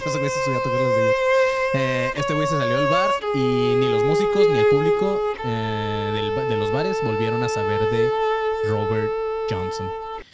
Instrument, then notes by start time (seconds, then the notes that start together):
violin
0.00 C5
2.16 C#5
3.20 G#4
5.38 A4